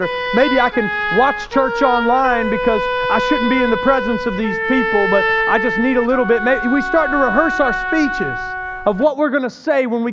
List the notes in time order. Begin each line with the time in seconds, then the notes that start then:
0.01 B4
0.72 G#4
1.51 A#4
2.22 B4
4.42 A4
6.09 F#4